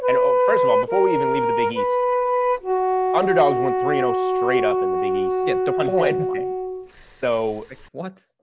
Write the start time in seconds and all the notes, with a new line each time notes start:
0.00 B4
0.86 A#4
1.73 B4
2.60 F#4